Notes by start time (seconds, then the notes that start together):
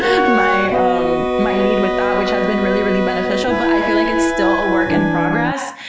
0.00 A#3 F#4 C#5 F#5
0.70 B3 B4 D#5
3.47 E4 G#5
4.85 E3 D4